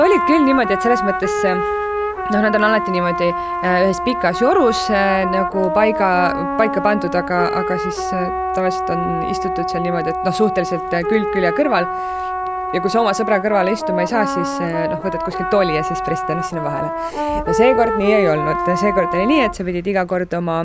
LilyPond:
\new Staff \with { instrumentName = "trombone" } { \time 4/4 \tempo 4 = 98 f'4 fis'4 gis'4. fis'8 | f'2. fis'4~ | fis'8 f'8 dis'4 cis'2 | gis'4 fis'2.~ |
fis'2 gis'4 fis'4~ | fis'2 e'8 dis'8 cis'4 | dis'8 e'8 fis'2 e'4 | d'8 a'4 g'8 f'2 | }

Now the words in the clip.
olid küll niimoodi, et selles mõttes noh, nad on alati niimoodi äh, ühes pikas jorus äh, nagu paiga, paika pandud, aga, aga siis tavaliselt on istutud seal niimoodi, et noh, suhteliselt külg külje kõrval ja kui sa oma sõbra kõrvale istuma ei saa, siis eh, noh, võtad kuskilt tooli ja siis pressid ennast sinna vahele. no seekord nii ei olnud, seekord oli nii, et sa pidid iga kord oma